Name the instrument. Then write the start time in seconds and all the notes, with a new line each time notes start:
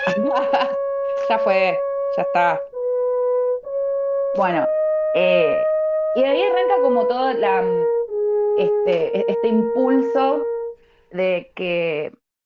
horn
0.00 C#5
2.72 B4
3.63 C#5
4.52 D#5
6.28 B4
7.20 A#4
8.08 G#4
8.98 A#4